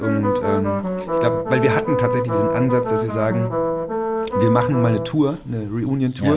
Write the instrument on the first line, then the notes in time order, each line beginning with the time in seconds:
bassoon
0.00 C#4
0.21 B3
0.41 A3
0.63 G3
0.82 F#3
1.06 E3
1.44 A3
1.83 B3
2.27 E3
2.67 B3
2.83 A3
3.07 G#3
3.28 F#3
3.49 E3
3.87 A3
4.29 B3
4.69 E3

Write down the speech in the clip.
Und ähm, ich glaube, weil wir hatten tatsächlich diesen Ansatz, dass wir sagen, wir machen mal eine Tour, eine Reunion-Tour.